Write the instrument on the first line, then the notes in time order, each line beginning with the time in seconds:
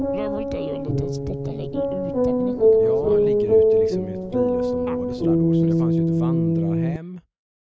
tuba
0.00 C#4
0.88 C#3
1.73 C#4
2.14 B3
2.58 A3
3.03 G#3
3.47 A3
3.90 F#3
4.32 B3
5.20 E3